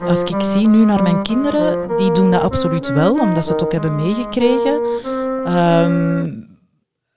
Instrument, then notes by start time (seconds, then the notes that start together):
bassoon
0.00 F3
0.30 G3
0.62 G#3
0.93 G3
1.28 G#3
1.57 F3
1.88 A#3
2.49 C4
2.81 C#4
3.14 D#4
3.45 D#3
3.75 G#3
4.38 A#3
5.03 C4
5.64 C#4